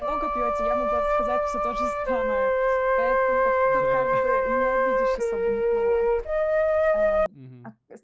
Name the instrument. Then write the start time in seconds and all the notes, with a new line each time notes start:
flute
0.00 D5
2.05 C5
5.17 A#4
6.24 D#5